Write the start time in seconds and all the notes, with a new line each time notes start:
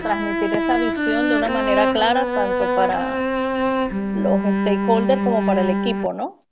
0.00 E4
0.95 D4
1.47 C4
1.95 B3
2.93 C4
3.90 G3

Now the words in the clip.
Transmitir esa visión de una manera clara, tanto para los stakeholders como para el equipo, ¿no?